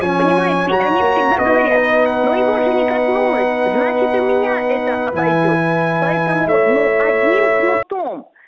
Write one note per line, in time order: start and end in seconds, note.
0.00 0.68 F3
0.00 0.67 C#4
0.00 1.36 C#5
0.00 0.68 G#5
0.67 0.99 F#3
0.67 1.70 F#4
0.67 1.38 A#5
0.99 1.33 A#3
1.37 5.12 B3
1.37 6.48 B4
1.37 2.05 D#5
1.73 5.12 D#4
2.05 5.12 F#5
5.12 6.45 E3
5.12 7.83 E4
5.12 6.47 G#5
6.45 7.82 A3
6.45 7.83 C#5
6.45 7.83 E5